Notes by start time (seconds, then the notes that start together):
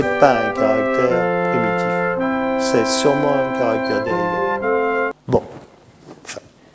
0.00 B3 G4 D5 G5
0.55 C4 C5 E5
1.08 F3 A4 F5
2.16 C4 E4 G5
4.05 F3 F4 A5
4.35 G3
4.60 A3 C4 F5